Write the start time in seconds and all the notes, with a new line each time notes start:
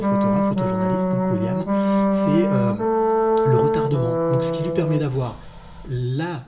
0.00 G3
0.55 F#3
1.65 G3
2.77 A3
3.90 E3